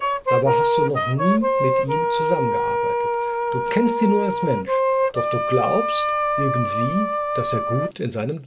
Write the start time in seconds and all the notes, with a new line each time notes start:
0.00 C#5
0.25 C5
0.44 A#4
0.94 D#5
1.16 C#5
1.40 C5
1.86 A#4
4.66 C5
5.13 D5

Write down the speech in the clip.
Dabei hast du noch nie mit ihm zusammengearbeitet. Du kennst ihn nur als Mensch, doch du glaubst irgendwie, dass er gut in seinem